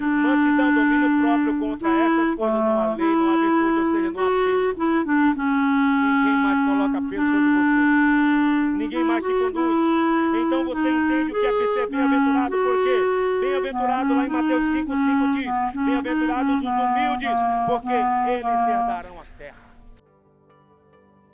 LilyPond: \new Staff \with { instrumentName = "clarinet" } { \time 4/4 \tempo 4 = 101 d'2. e'4 | a4 e'2 fis'4 | e'8 d'8 cis'2. | d'2. e'8 fis'8 |
e'2 dis'4 gis'4 | cis'4 fis'2 b8 cis'8 | dis'4 cis'4 b8 cis'8 dis'8 cis'8 | b4 ais4 b4 ais4 | }